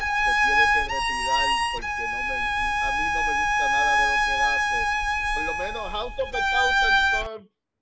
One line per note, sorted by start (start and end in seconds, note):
0.00 0.88 G#5
0.88 1.79 A#5
1.81 6.32 G#5
6.32 7.23 G5